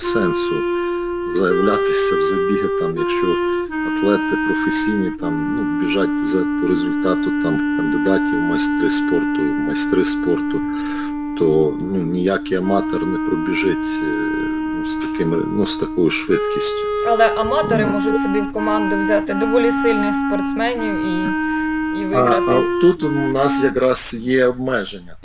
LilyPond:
\new Staff \with { instrumentName = "clarinet" } { \time 4/4 \tempo 4 = 81 f'2 g'2 | f'4 dis'2 d'4~ | d'1~ | d'1~ |
d'4 dis'2.~ | dis'2 gis'2 | cis'4 dis'4 cis'2 | dis'2 f'4 dis'8 cis'8 | }